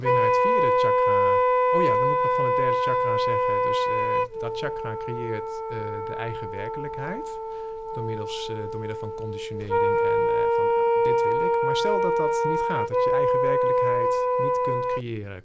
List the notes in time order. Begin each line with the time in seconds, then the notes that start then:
0.03 B4
4.28 A4
9.69 A#4
12.89 B4